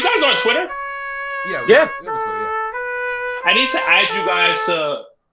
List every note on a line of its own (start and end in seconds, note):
0.00 0.67 B4
0.68 2.04 C#5
2.06 2.73 A4
2.73 3.41 B4
3.41 4.09 C5
4.09 4.77 A4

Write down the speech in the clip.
You guys are on Twitter? Yeah, we, yeah. We have a Twitter, yeah. I need to add you guys to